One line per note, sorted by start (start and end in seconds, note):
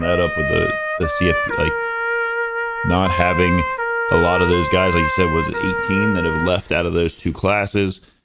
0.00 1.01 D#5
1.02 1.49 D5
1.49 3.00 A#4
3.03 3.78 C5
3.78 4.52 A#4
4.52 5.53 C5
5.53 6.54 A#4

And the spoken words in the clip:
that up with the the CFP, like not having a lot of those guys, like you said, was it 18 that have left out of those two classes,